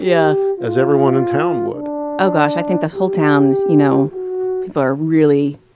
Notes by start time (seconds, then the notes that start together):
0.00 G4
0.57 F4
1.72 D4
2.93 G4
4.11 F#4